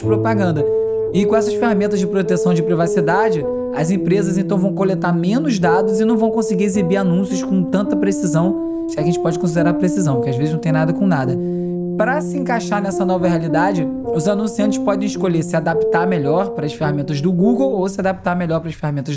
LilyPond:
\new Staff \with { instrumentName = "tuba" } { \time 4/4 \tempo 4 = 107 a,4 a4 gis2 | a4 gis8 a8 b4 e4~ | e2 a2 | b4 c'4 d'4 e'4 |
f'4 d'4 ais4 c'4 | f2. f'8 e'8 | d'8 c'8 ais4 c'4 f4 | a4 ais4 fis4 g4 | }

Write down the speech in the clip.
propaganda. E com essas ferramentas de proteção de privacidade, as empresas então vão coletar menos dados e não vão conseguir exibir anúncios com tanta precisão, se a gente pode considerar precisão, porque às vezes não tem nada com nada. Para se encaixar nessa nova realidade, os anunciantes podem escolher se adaptar melhor para as ferramentas do Google ou se adaptar melhor para as ferramentas